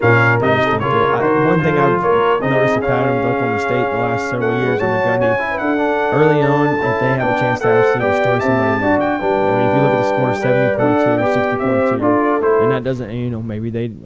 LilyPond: <<
  \new Staff \with { instrumentName = "trumpet" } { \time 4/4 \tempo 4 = 150 f''4 dis''4 cis''4 c''4~ | c''4 cis''4 dis''4 f''4~ | f''2. fis''4 | a''4 gis''4 fis''2 |
a''2 g''4 fis''4 | g''4 a''4. g''4.~ | g''2. fis''4 | g''4 e''4 d''4 c''4 | }
  \new Staff \with { instrumentName = "horn" } { \time 4/4 ais'4. a'8 ais'2 | a'4 ais'4 gis'2~ | gis'2. a'8 b'8 | cis''4.~ cis''16 b'16 a'2~ |
a'2 d''4 c''4 | d''4 e''4 d''4 b'4~ | b'2 d''2~ | d''4 c''4 a'2 | }
  \new Staff \with { instrumentName = "trombone" } { \time 4/4 cis'4 dis'4 f'4 fis'4 | f'2 dis'4 cis'4~ | cis'1 | fis'4. e'4 d'4.~ |
d'4 e'4 d'4 a'4 | g'2 fis'4 d'4~ | d'2 b'4 a'4 | g'2 f'4 e'4 | }
  \new Staff \with { instrumentName = "tuba" } { \time 4/4 ais,4 c4 cis4 dis4 | f4 ais4 c'4 cis'4~ | cis'2. a8 gis8 | fis4 cis'4 d'2~ |
d'4 cis'4 b4 a4 | b4 c'4 d'4 g4~ | g2. d'4 | b4 c'4 d'4 a4 | }
>>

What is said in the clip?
I just think though, I, one thing I've noticed a pattern with Oklahoma State the last several years under Gundy. Early on, if they have a chance to absolutely destroy somebody, they will. I mean, if you look at the score, seventy points here, sixty points here, and that doesn't, you know, maybe they.